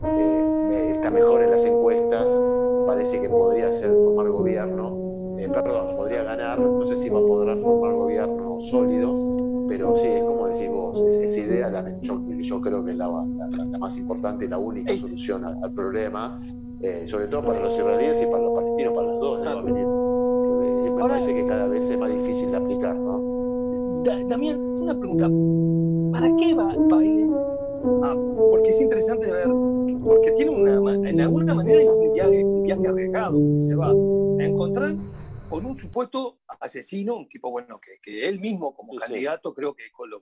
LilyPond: \new Staff \with { instrumentName = "tuba" } { \time 4/4 \tempo 4 = 55 dis'4 ais4 b4 ais8 gis8 | fis4 cis'4 b8 gis8 ais4 | b4 ais4 gis8 fis8 b4~ | b1 |
ais2 b2~ | b2. e4 | e'8 dis'8 cis'8 b8 a4 b8 a8 | g8 e8 a8 g8 fis8 d8 g4 | }